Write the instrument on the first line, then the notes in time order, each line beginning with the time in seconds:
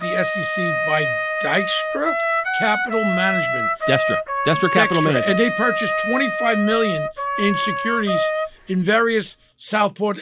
trumpet
0.00 D#5
2.04 E5
2.44 F#5
2.89 E5
3.80 D#5
4.26 C#5
5.13 D#5
7.16 C#5
8.06 D#5